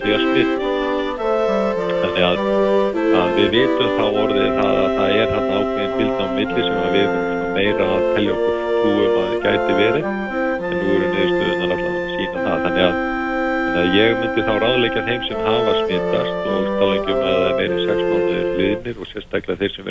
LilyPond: <<
  \new Staff \with { instrumentName = "clarinet" } { \time 4/4 \tempo 4 = 102 c''4 d''4 e''4 d''4~ | d''4 c''4 d''4 e''4~ | e''2. f''4~ | f''4 c''4 d''2 |
f''4 g''4 a''2~ | a''4 g''2.~ | g''2 e''4 d''4~ | d''4 e''4 c''2 | }
  \new Staff \with { instrumentName = "horn" } { \time 4/4 g'2 c''2 | b'4 a'4 g'2~ | g'2. a'4~ | a'4 c''4 ais'2 |
c''4 d''8 c''2~ c''8~ | c''1~ | c''1 | b'4 c''4 a'2 | }
  \new Staff \with { instrumentName = "viola" } { \time 4/4 e'4 d'4 a'2 | g'4 e'8 f'8 e'8 d'8 c'4~ | c'1~ | c'4 f'2.~ |
f'4. e'8 f'2~ | f'4 e'2.~ | e'2 a'2 | g'2 f'2 | }
  \new Staff \with { instrumentName = "bassoon" } { \time 4/4 c'4 b4 a8 g8 f4 | g4 a4 b4 c'4~ | c'2 c4 f4~ | f4 a4 ais2 |
a4 g8 c'8 f2~ | f4 c'2.~ | c'2 a4 f4 | g4 c4 f2 | }
>>